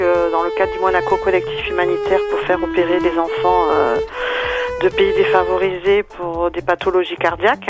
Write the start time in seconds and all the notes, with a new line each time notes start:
0.00 A4
1.64 G#4
2.49 E4
3.26 A4
4.12 B4
4.91 A4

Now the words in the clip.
euh, dans le cadre du Monaco Collectif Humanitaire pour faire opérer les enfants euh, de pays défavorisés pour des pathologies cardiaques.